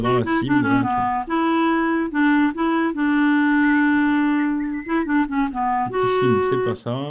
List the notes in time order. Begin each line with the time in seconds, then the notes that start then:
0.02 F#4
0.23 E4
0.45 D4
0.62 C#4
0.82 B3
1.27 E4
2.10 D4
2.54 E4
2.93 D4
4.85 E4
5.05 D4
5.27 C#4
5.51 B3
5.90 F#4